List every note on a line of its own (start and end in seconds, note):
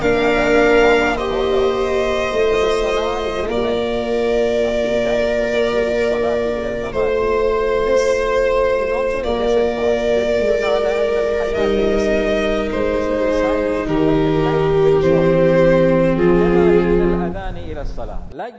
0.00 2.31 A#3
0.00 1.18 D4
0.00 1.15 A#4
0.00 1.16 F5
1.15 2.32 G4
1.15 3.46 C5
1.15 3.47 D#5
2.32 3.47 A3
2.32 11.56 F4
3.47 6.93 A#3
3.47 6.94 A#4
3.47 6.92 D5
6.92 9.23 A3
6.92 9.22 C5
6.92 9.25 C5
9.23 10.39 A#3
9.23 13.29 A#4
9.23 11.54 D5
10.39 11.54 G#3
11.54 12.70 G3
11.54 15.01 D#4
11.54 12.69 D#5
12.71 13.86 G#3
12.71 13.86 C5
13.29 13.87 G#4
13.86 15.01 D#3
13.86 16.17 G4
13.86 15.01 A#4
15.01 16.16 E3
15.01 17.32 C4
15.01 16.15 C5
16.15 17.31 F3
16.15 17.32 F4
16.15 17.31 G#4